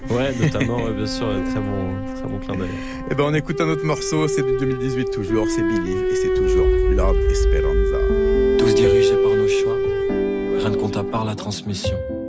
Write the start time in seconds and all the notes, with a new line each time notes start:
0.00 C4
3.50 G4
5.27 E4
5.86 F#4
7.02 G4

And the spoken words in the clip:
Ouais, notamment, bien sûr, très bon, très bon clin d'œil. Eh ben, on écoute un autre morceau, c'est du 2018 toujours, c'est Believe, et c'est toujours Lord Esperanza. Tous dirigés par nos choix, rien ne compte à part la transmission.